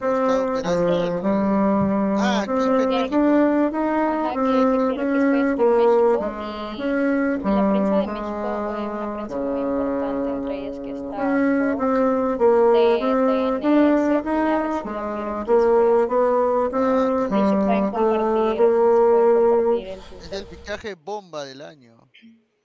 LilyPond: \new Staff \with { instrumentName = "bassoon" } { \time 4/4 \tempo 4 = 97 c'4 f4 g2 | c'4 d'4 dis'4 c'4 | cis'4 ais4 gis4 cis'4 | g4 gis2 cis4~ |
cis2 cis'4 c'4 | ais4 c'4 d'4 dis'4 | gis4 ais4 b4 c'4 | g4 a4 ais2 | }